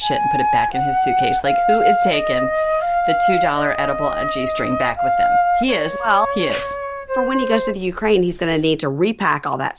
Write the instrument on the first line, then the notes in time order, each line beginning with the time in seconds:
flute
0.00 G#5
0.71 F#5
1.43 F5
2.11 D#5
2.80 F5
3.53 D#5
4.95 F5
5.67 C#5
7.07 C5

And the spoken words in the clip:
shit and put it back in his suitcase. Like who is taking the $2 edible G-string back with them? He is. Well, he is. For when he goes to the Ukraine, he's going to need to repack all that